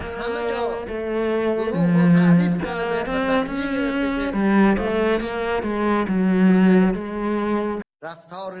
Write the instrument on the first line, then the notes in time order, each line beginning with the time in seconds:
cello
0.00 A#3
0.87 A3
1.73 F3
2.64 A#3
3.06 C4
3.46 C#4
4.33 G3
4.77 A3
5.20 A#3
5.62 G#3
6.08 F#3
6.94 G#3